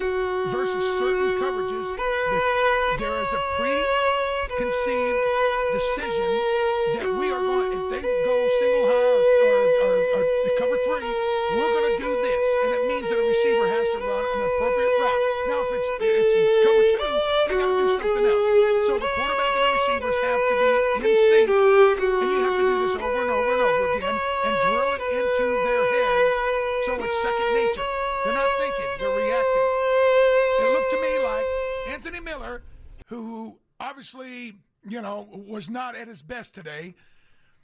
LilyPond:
\new Staff \with { instrumentName = "violin" } { \time 4/4 \tempo 4 = 60 fis'2 b'4 cis''4~ | cis''8 b'4. ais'4 fis'4 | b'2. ais'4 | b'4 ais'4 b'2 |
a'4 d''8 fis'8 gis'4 cis''4 | b'4 a'8 g'8 fis'4 b'4 | cis''4 b'2 ais'8. cis''16~ | cis''4 c''2. | }